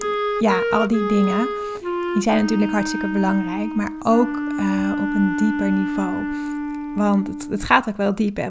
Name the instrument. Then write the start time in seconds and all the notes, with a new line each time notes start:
clarinet
0.00 G#4
0.44 A#4
0.90 G#4
1.81 F4
2.25 D#4
4.06 D4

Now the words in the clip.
Ja, al die dingen. Die zijn natuurlijk hartstikke belangrijk, maar ook uh, op een dieper niveau. Want het, het, gaat ook wel diep, hè?